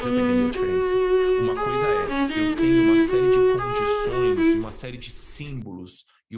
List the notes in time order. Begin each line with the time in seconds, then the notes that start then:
0.00 B3
0.54 F#4
1.56 G#4
2.07 C#4
2.29 D#4
2.58 E4
3.08 F#4
3.58 G#4
4.12 F#4
4.36 E4